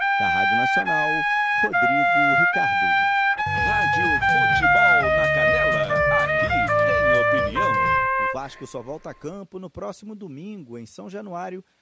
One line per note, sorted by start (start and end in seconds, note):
0.00 0.83 G5
0.85 1.68 G#5
1.72 2.53 F5
2.53 3.36 G5
3.37 4.20 G#5
4.20 4.62 G5
4.62 5.02 F5
5.02 5.85 D#5
5.88 6.27 D5
6.27 6.47 D#5
6.49 6.68 F5
6.68 7.51 D5
7.55 8.38 C5